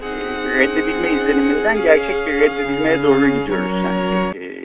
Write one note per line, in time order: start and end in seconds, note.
0.00 1.74 C4
0.00 1.74 D#4
0.00 3.48 G#4
0.00 1.75 F#5
1.74 4.33 C#4
1.74 2.63 C#4
1.74 3.49 F5
2.64 3.48 C#3
3.48 4.33 F#3
3.48 4.33 A#4
3.48 4.33 C#5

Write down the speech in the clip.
reddedilme izleniminden gerçek bir reddedilmeye doğru gidiyoruz sanki. E,